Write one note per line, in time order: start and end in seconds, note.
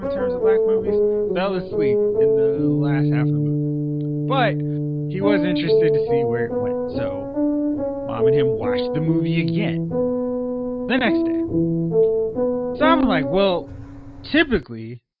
0.02 0.19 C#4
0.19 0.40 B3
0.40 0.82 A3
0.85 1.27 G#3
1.27 1.70 F#3
1.71 2.14 G#3
2.14 2.55 A3
2.55 5.21 D3
5.21 5.63 D4
5.66 6.06 A3
6.06 6.49 A#3
6.49 6.92 B3
6.94 7.34 C#4
7.34 7.76 D4
7.77 8.18 C#4
8.18 8.60 A3
8.62 9.05 B3
9.05 9.90 E3
9.90 11.05 B3
11.05 11.48 E4
11.50 11.91 E3
11.91 12.33 A3
12.35 12.78 B3
12.80 13.20 C4
13.20 13.63 C#4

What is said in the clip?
in terms of black movies, fell asleep in the last half of the movie. But he was interested to see where it went. So mom and him watched the movie again the next day. So I'm like, well, typically